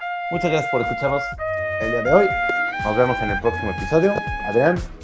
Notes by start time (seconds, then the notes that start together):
0.00 F5
1.38 D#5
2.04 F5
2.72 G5
3.44 G#5